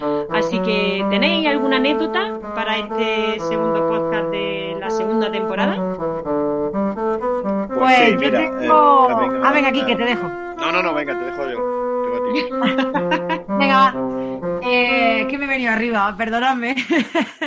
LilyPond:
\new Staff \with { instrumentName = "bassoon" } { \time 4/4 \tempo 4 = 125 d8 e8 fis4 g4 a4~ | a4 gis4 a4 e4~ | e2 a4. g8 | fis8 e8 d4 g8 a8 b8 g8 |
c'2 b4 c'4~ | c'4 f'4 e'4 f'4 | b2 c'4 f4 | g4 c4 f8 b8 c'4 | }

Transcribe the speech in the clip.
Así que, ¿tenéis alguna anécdota para este segundo podcast de la segunda temporada? Pues, Pues sí, yo mira. eh, tengo. ah, venga, ah, venga, aquí, que te dejo. No, no, no, venga, te dejo yo. Te dejo a ti. Venga, va. Eh, es que me he venido arriba, perdonadme.